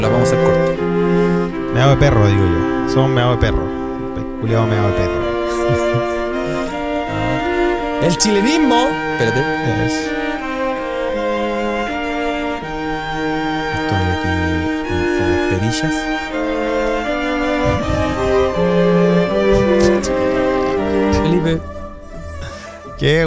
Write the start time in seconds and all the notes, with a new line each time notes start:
0.00 E3 C4 G4 C5
0.75 F3 F4 G#4
1.50 C3 E4 G4
4.45 A3 F4 D#5
5.20 A#3 D5
6.31 C4 D#5
6.66 D4 A#4 F5
7.06 C4 D#4
7.39 D4 F4
7.79 A#3 D4
8.18 D#4 G5
8.90 D#3
9.66 D#4
10.04 D4
10.39 C4 C5
10.78 A#3
11.12 G#3 F5
11.86 A#3 D4 A#4
12.61 D#3 D#4 G5
14.12 D#4
14.84 D4 F4 G#5
15.57 D#4 G5
16.30 A3 C5 F5
17.03 B3 D4 D5
17.79 C4 D#4 D#5
18.15 G4 C5
18.53 F3 G#4 D5
19.27 G3 G4 B4
19.65 F4
20.01 C4 D#4 G4 C5
20.76 G3 D4 A#4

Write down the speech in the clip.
la vamos a hacer corta. Me hago de perro, digo yo. Somos me hago de perro. Un culeado me hago de perro, weón. Ah, El chilenismo. Espérate. es. Estoy aquí en, en las perillas. Felipe, ¿Qué